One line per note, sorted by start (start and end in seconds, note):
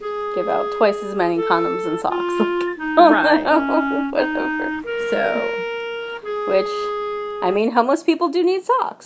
0.00 1.35 G#4
1.35 2.04 A4
2.08 2.76 F4
2.76 3.45 D#4
3.48 4.13 C#4
4.13 4.82 D#4
4.83 6.21 A#4
6.22 7.60 G#4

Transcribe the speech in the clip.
give out twice as many condoms and socks. Like, Right. know, whatever. so Which, I mean, homeless people do need socks.